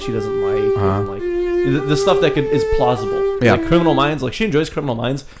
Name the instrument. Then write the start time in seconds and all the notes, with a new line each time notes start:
viola
0.00 G4
1.19 F4
1.76 G4
2.36 A4
2.95 G4
3.42 F4
3.54 E4